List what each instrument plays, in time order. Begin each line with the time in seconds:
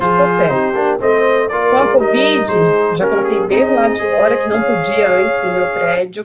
0.00 tuba F3, trombone F4, horn G#4, trumpet C5
0.48 tuba C4, trombone D#4, horn G4
0.74 tuba A#3, trombone D4
0.99 tuba A3, trombone C4, horn C5, trumpet D#5
1.48 tuba A#3, trombone F4, horn A#4, trumpet D5
1.78 tuba G#3
1.97 tuba G3, trombone D#4, trumpet D#5
2.48 tuba G#3, horn G#4, trumpet C5
2.99 tuba A#3, trombone C#4, horn G4, trumpet A#4
3.24 trumpet G#4
3.49 tuba C4, trombone D#4, horn G#4, trumpet D#5
3.98 tuba G#3, trombone G#4, horn C5
4.50 tuba C#4, horn C#5, trumpet F5